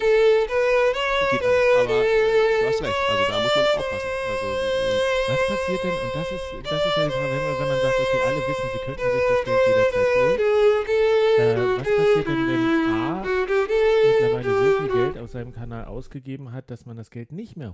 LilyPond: \new Staff \with { instrumentName = "violin" } { \time 4/4 \tempo 4 = 127 a'4 b'4 cis''4 b'4 | a'2 cis''4 d''4 | c''1~ | c''2 d''4 c''4~ |
c''2. b'4 | c''4 b'4 gis'4 a'4~ | a'8 fis'8 gis'4 e'2 | fis'8 g'8 a'4. g'4 fis'8 | }